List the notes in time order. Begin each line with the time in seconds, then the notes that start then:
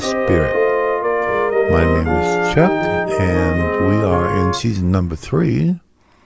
0.00 C4 G4 C5 D#5
0.24 A#3
0.52 A3 F4
1.01 A#3 A#4 D5
1.28 G#3
1.50 G3 A#3 D#5
1.80 C4
2.02 D4 G#4 F5
2.08 F3
2.55 D#3 D#4 G4 G5
2.79 F3 G#4
3.04 G3 A#4 D#5
3.28 D#3 C#4
3.56 G#3 C4 G#4
4.10 C#3 F4 C#5